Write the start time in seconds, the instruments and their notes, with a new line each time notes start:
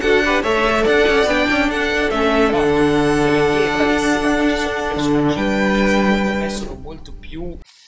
0.00 cello D4, viola F#4, violin A4 F#5
0.24 viola G4, violin B4
0.42 cello A3, viola A4, violin C#5 E5
0.83 cello D4, violin D5 F#5
1.08 cello C#4
1.25 cello B3, viola D4, violin G5
1.50 cello C#4
1.69 cello D4, violin A4 F#5
2.10 cello A3, viola C#4, violin E5
2.51 cello D3, viola D4, violin F#5
3.83 cello D4
4.96 cello D3
5.35 cello G3, violin B4 G5